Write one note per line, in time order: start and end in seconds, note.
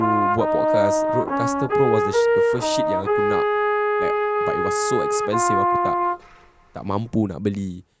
0.00 0.38 F4
0.38 1.26 D#4
1.28 1.69 C#4
1.69 2.12 G#4
2.12 2.56 A#4
2.60 3.04 D#4
3.06 5.31 G#4
5.31 6.19 F4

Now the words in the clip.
Buat podcast Roadcaster Pro was the, sh- the first shit yang aku nak. Like But it was so expensive. Aku tak Tak mampu nak beli.